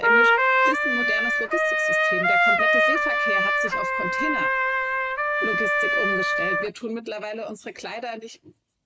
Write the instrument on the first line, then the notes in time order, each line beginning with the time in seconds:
trumpet
0.02 A#4
0.37 C5
0.73 D5
1.50 D#5
2.23 F5
2.59 D#5
2.94 D5
3.71 C5
5.16 D5